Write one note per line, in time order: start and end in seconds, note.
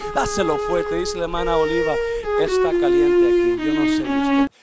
0.00 1.34 G#4
1.37 2.23 A#4
2.23 2.46 G#4
2.47 2.69 F#4
2.69 3.58 F4
3.58 4.02 D#4
4.05 4.47 C#4